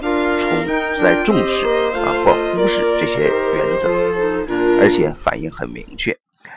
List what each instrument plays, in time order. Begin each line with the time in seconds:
0.00 bassoon D4, clarinet F4, viola A#4, violin F5
0.63 clarinet D#4, bassoon D#4, violin G5
0.96 bassoon D4, clarinet F4
1.26 bassoon C4, clarinet G4, viola C5, violin D#5
1.62 bassoon A#3
1.93 bassoon A3, clarinet F4, violin F5
2.27 violin D#5
2.54 bassoon A#3, viola A#4, violin D5
3.20 bassoon D#3, clarinet G4, violin C5
3.82 bassoon F3, clarinet F4, viola A4
4.17 clarinet D#4
4.46 bassoon A#2, clarinet D4, viola F4, violin A#4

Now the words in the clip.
重在重视啊或忽视这些原则，而且反应很明确。